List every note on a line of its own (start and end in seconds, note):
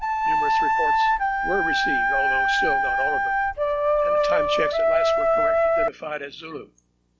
0.00 1.18 A5
1.19 3.54 G5
3.56 4.72 D5
4.72 5.88 E5